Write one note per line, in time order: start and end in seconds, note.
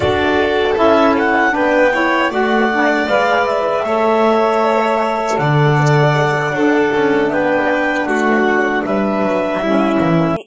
0.00 0.74 D4
0.00 0.75 F#4
0.00 1.53 A4
0.00 0.75 D5
0.75 1.53 C#4
0.75 1.50 E4
0.75 1.16 E5
1.17 1.55 F#5
1.50 2.30 B3
1.50 1.88 D4
1.50 1.92 B4
1.50 2.32 G5
1.92 2.31 E4
1.92 2.30 C#5
2.30 3.07 A3
2.30 2.69 F#4
2.30 3.84 D5
2.30 3.08 F#5
2.71 3.08 D4
3.08 3.83 G#3
3.08 3.84 B4
3.08 3.46 F5
3.46 5.38 E5
3.83 5.37 A3
3.83 6.54 A4
3.83 5.39 C#5
5.38 6.52 D3
5.38 6.54 D5
5.38 7.30 F#5
6.52 6.90 D4
6.52 9.62 D4
6.52 7.32 A4
6.94 7.28 C#4
7.28 8.05 B3
7.28 8.08 B4
7.28 8.05 G5
8.05 8.83 A3
8.05 8.84 F#4
8.05 8.82 F#5
8.85 9.22 G3
8.85 9.62 B4
8.85 10.37 E5
9.22 9.59 F#3
9.59 9.97 G3
9.59 10.37 C#4
9.59 10.37 E4
10.00 10.37 E3